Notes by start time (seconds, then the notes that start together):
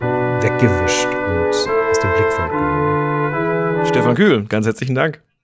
0.00 B2 D4 F#4 B4
0.84 B3
1.26 G#4
1.65 A3 E4 A4 C5
2.50 D3 F4 B4
3.32 E3 E4 G#4
3.74 D4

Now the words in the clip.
weggewischt und aus dem Blickfeld genommen. Stefan Kühl, ganz herzlichen Dank.